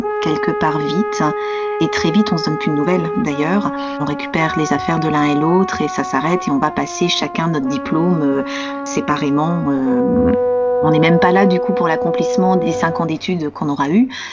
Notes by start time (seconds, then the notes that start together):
0.00 G#4
3.27 C#4
4.38 F#4
6.55 F4
7.63 C#4
9.84 B3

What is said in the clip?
quelque part vite. Et très vite, on se donne plus de nouvelles d'ailleurs. On récupère les affaires de l'un et l'autre et ça s'arrête et on va passer chacun notre diplôme euh, séparément on n'est même pas là du coup pour l'accomplissement des cinq ans d'études qu'on aura eu,